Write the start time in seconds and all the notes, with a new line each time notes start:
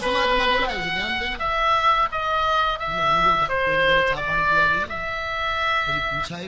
0.01 B4
0.68 F#5
1.39 E5
2.11 D#5
2.79 E5
3.49 C5
4.16 D5
4.89 E5